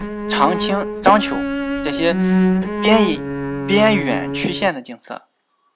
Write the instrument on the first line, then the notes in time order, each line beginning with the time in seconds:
cello
0.00 G#3
1.06 C#4
2.09 F#3
2.64 G#3
3.14 C#3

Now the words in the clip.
长青、章丘这些边一边远区县的景色。